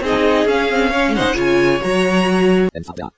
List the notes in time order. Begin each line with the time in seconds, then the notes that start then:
0.00 C4 D#4 G#4 D#5
0.45 C#4 F5
0.69 C4
0.89 C#4 C#5
1.14 D#4 C5 F#5
1.34 C#3 F4 C#5 G#5
1.80 F#3 F#4 A#5